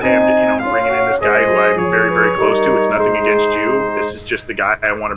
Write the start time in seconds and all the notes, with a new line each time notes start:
0.00 C4 D#4 D#5 G#5
0.59 C#4 F4 C#5 F5
0.89 F#4
1.20 G#3 G#4 C5 D#5
1.49 F#3
1.75 F3 C#5
2.08 B4
2.36 G3 D#4 A#4
2.94 G#3 G#4 C5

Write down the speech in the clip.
"Hey, I'm you know I'm bringing in this guy who I'm very very close to. It's nothing against you. This is just the guy I want to